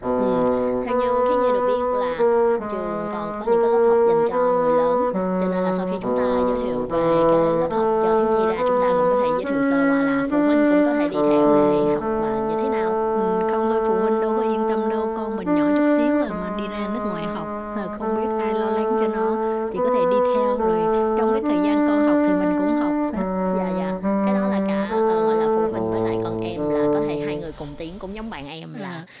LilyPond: \new Staff \with { instrumentName = "bassoon" } { \time 4/4 \tempo 4 = 70 b,4 b4. ais8 gis4 | ais4 b4 fis4 b,4 | e4 a4 b4 cis'4 | d'4 d4 a2~ |
a2 d'4 gis4~ | gis4 a2 b4 | a4 d'2 fis4 | g4 a4 a,4 d4 | }